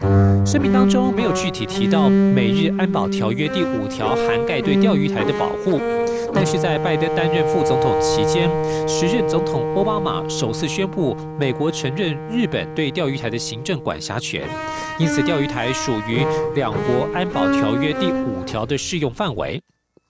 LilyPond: \new Staff \with { instrumentName = "double bass" } { \time 4/4 \tempo 4 = 104 g,4 g4 fis4 g4~ | g2 c'4 ais4 | g4 gis4 ais4 dis4~ | dis1~ |
dis1~ | dis1~ | dis4 dis'4 d'4 dis'4 | dis4 gis4 cis'4 c'4 | }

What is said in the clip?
声明当中没有具体提到美日安保条约第五条涵盖对钓鱼台的保护。但是在拜登担任副总统期间，时任总统奥巴马首次宣布美国承认日本对钓鱼台的行政管辖权，因此钓鱼台属于两国安保条约第五条的适用范围。